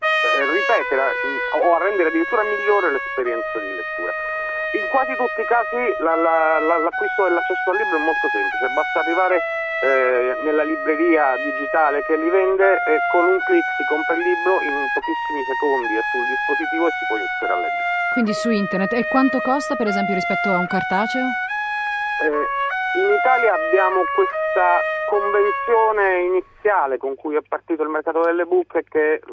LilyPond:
\new Staff \with { instrumentName = "trumpet" } { \time 4/4 \tempo 4 = 74 dis''8 cis''8 b'4 cis''2 | dis''2.~ dis''8 e''8~ | e''8 fis''4 gis''4 fis''4 e''8~ | e''8 dis''2. f''8~ |
f''8 fis''4 gis''4 ais''4 gis''8~ | gis''8 fis''4 f''4 dis''4.~ | dis''8 f''4 fis''4 gis''4 cis''8 | fis''8 f''8 dis''8 cis''8 dis''4 cis''4 | }